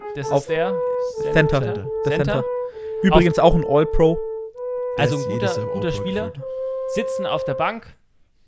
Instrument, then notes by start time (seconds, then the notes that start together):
horn
0.00 G#4
0.22 A4
0.46 B4
1.13 A4
1.58 G#4
1.82 A4
2.26 B4
2.73 A4
4.54 B4
6.39 C5